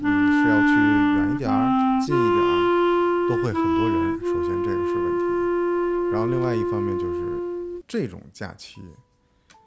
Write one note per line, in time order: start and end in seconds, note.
0.00 1.40 D4
1.43 2.07 C4
2.07 3.47 F4
3.51 4.18 E4
4.18 7.81 F4